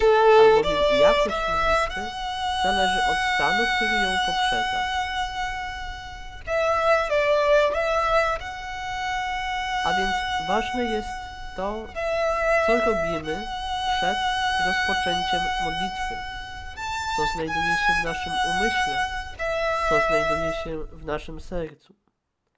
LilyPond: \new Staff \with { instrumentName = "violin" } { \time 4/4 \tempo 4 = 93 a'4 d''4 e''4 fis''4~ | fis''1~ | fis''2 e''4 d''4 | e''4 fis''2.~ |
fis''2~ fis''8 e''4.~ | e''8 fis''2.~ fis''8~ | fis''2 a''4 gis''4 | fis''2 e''2 | }